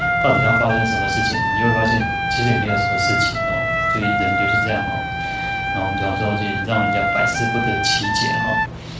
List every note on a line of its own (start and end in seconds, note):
0.00 0.67 F5
0.68 1.33 G5
1.33 1.99 A5
2.00 2.66 G5
2.67 3.33 F5
3.34 4.00 E5
4.01 4.68 F5
4.68 6.68 G5
6.71 7.34 F5
7.34 8.01 G5
8.02 8.66 A5